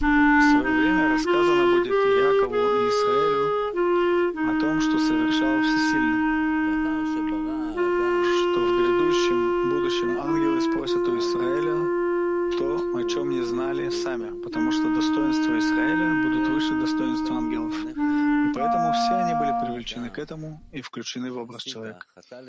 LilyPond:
\new Staff \with { instrumentName = "clarinet" } { \time 4/4 \tempo 4 = 97 d'4 dis'4 f'4 g'4 | gis'2 f'4 dis'4~ | dis'1~ | dis'8 f'2.~ f'8~ |
f'8 e'4 f'2~ f'8~ | f'2.~ f'8 dis'8~ | dis'1~ | dis'4 d'4 ais2 | }